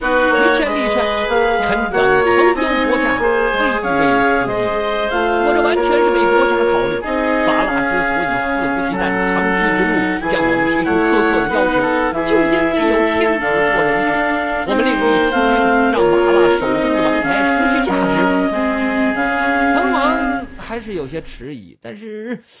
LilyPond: <<
  \new Staff \with { instrumentName = "clarinet" } { \time 4/4 \tempo 4 = 94 b'8 cis''8 dis''4 f''4 fis''8 ais''8 | gis''2 f''4 dis''4 | f''4 cis''2 dis''4 | f''2 fis''2 |
gis''4 fis''2 e''4~ | e''4 f''2 g''4 | f''4 cis''4 dis''4 f''4 | dis''2 f''2 | }
  \new Staff \with { instrumentName = "oboe" } { \time 4/4 fis'4 b'2 cis''4 | dis''8 cis''8 c''4 cis''4 c''4~ | c''4 ais'2 gis'4~ | gis'2 a'2 |
gis'4 cis''4 b'8 a'8 gis'4 | a'2. c''4~ | c''4 ais'4. gis'4. | ais'4 gis'2. | }
  \new Staff \with { instrumentName = "viola" } { \time 4/4 dis'4 gis'2 fis'8 f'8 | dis'4 gis'2. | f'2. dis'4 | cis'2. dis'4 |
e'2 dis'4 e'4~ | e'4 d'2 dis'4 | c'4 f'4 dis'4 cis'8 c'8 | cis'4 c'4 cis'4 c'4 | }
  \new Staff \with { instrumentName = "bassoon" } { \time 4/4 b8 ais8 gis4 ais8 gis8 ais4 | c'4 ais8 gis8 cis'4 gis4 | a4 ais2 c'4 | cis'4 cis4 fis2 |
e4 a4 b4 e4 | a4 d4 d'4 c'8 ais8 | a4 ais4 c'4 cis'4 | fis4 gis4 cis2 | }
>>